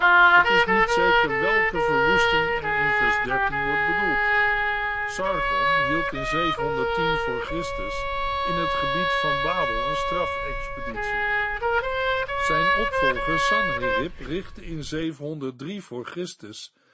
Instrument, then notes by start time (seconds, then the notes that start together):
oboe
0.00 F4
0.44 A#4
0.66 A4
0.87 A#4
1.28 A4
1.74 A#4
2.62 G#4
3.28 G4
3.50 G#4
5.24 C#5
6.14 D#5
6.57 A#4
7.47 C#5
10.94 G#4
11.61 A#4
11.82 C5
12.27 C#5
12.91 C5
13.15 C#5
13.81 C5